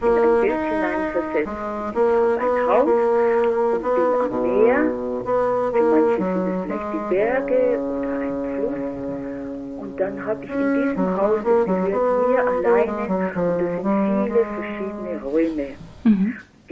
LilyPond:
\new Staff \with { instrumentName = "bassoon" } { \time 4/4 \tempo 4 = 126 ais4 dis'2 gis4 | ais4 b4 ais2 | b4 b,2 b4 | ais4 fis4 gis4 cis4~ |
cis1~ | cis2 cis'4 fis8 gis8 | ais8 fis8 b4. ais8 gis8 fis8 | f4 g4 gis2 | }